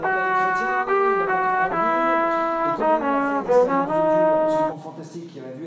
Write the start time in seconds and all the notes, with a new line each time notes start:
0.03 F#4
0.87 G4
1.28 F#4
1.71 E4
2.80 D#4
3.00 C#4
3.47 B3
3.66 C#4
3.88 D#4